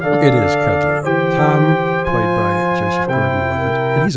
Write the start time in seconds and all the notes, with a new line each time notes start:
0.00 D3 A4 D5 F5
1.03 E3 G4 C5 G5
2.04 F3 F4 G#5
3.07 C3 E4 G5
3.57 A#4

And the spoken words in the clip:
it is cuddly. Tom played by Joseph Gordon Levitt. And he's